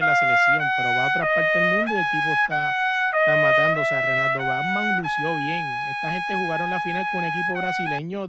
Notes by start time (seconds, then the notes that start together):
0.00 F5
0.59 F#5
1.22 D#5
1.86 G#5
2.50 F#5
3.12 D#5
3.75 E5
4.39 F#5
5.03 G#5
7.55 F#5
7.86 G#5